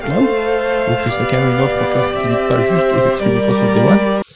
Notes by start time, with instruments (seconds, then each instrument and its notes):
0.00 cello A3, viola A4, violin F5
0.08 violin C5
1.07 cello B3, viola G4, violin D5
2.13 cello C4, violin E5
2.69 violin C5
3.19 cello G3, violin A#4 D5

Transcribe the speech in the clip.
cloud. Donc c'est quand même une offre, tu vois, ça se limite pas juste aux exclus Microsoft Day One.